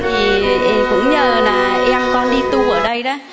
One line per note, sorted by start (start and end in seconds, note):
0.00 0.41 A#3
0.00 2.49 F#4
0.00 0.41 C#5
0.00 0.41 F#5
0.41 2.27 B3
0.41 2.88 B4
0.41 2.68 D#5
2.27 2.47 A#3
2.48 2.88 G#3
2.48 2.88 G#4
2.70 2.88 E5